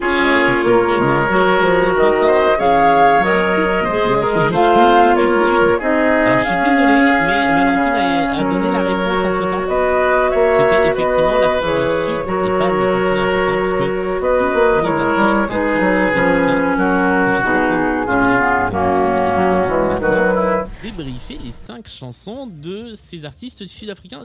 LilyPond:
<<
  \new Staff \with { instrumentName = "flute" } { \time 4/4 \tempo 4 = 93 cis''2. dis''4 | f''4 dis''2 f''4 | cis''4 dis''4 f''2~ | f''4 cis''2 dis''4 |
e''4 dis''4 cis''2~ | cis''2 dis''4 cis''4 | b'2 ais'4 gis'4~ | gis'4 fis'2 b'4 | }
  \new Staff \with { instrumentName = "oboe" } { \time 4/4 gis'4 ais'2~ ais'8 c''8 | cis''2 c''8 ais'8 c''4 | ais'4 gis'2.~ | gis'4 ais'2 b'4 |
cis''4 b'2 ais'4~ | ais'2 b'4 ais'4 | gis'2 fis'2 | f'4 cis'2 fis'8 e'8 | }
  \new Staff \with { instrumentName = "clarinet" } { \time 4/4 f'2 fis'2 | gis'4 ais'4 gis'4 f'4~ | f'4 dis'4 cis'2~ | cis'2 fis'2~ |
fis'2 gis'4 fis'4~ | fis'2. e'4 | dis'4 cis'2 dis'4 | cis'8 b8 ais4. gis8 fis4 | }
  \new Staff \with { instrumentName = "bassoon" } { \time 4/4 cis'4 ais8 gis8 fis8 f8 dis4 | cis4 fis4 gis4 a4 | ais4 c'4 cis'2 | cis4 fis2 b4 |
ais4 b4 e4 fis4~ | fis2 b8 ais8 gis8 g8 | gis8 fis8 f4 fis4 b,4 | cis4 fis,4 fis8 e8 dis4 | }
>>